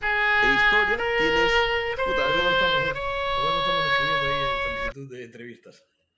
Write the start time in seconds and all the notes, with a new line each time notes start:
0.01 G#4
0.98 A#4
1.97 C5
2.94 C#5